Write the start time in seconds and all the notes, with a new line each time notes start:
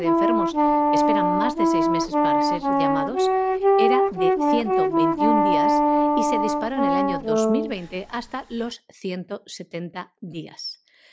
0.00 E4
0.51 D4
1.54 E4
2.08 D4
2.58 C#4
3.11 F#4
3.58 G4
4.14 F#4
4.36 D4
4.64 F#4
4.89 E4
5.14 D4
6.71 C#4
7.20 A3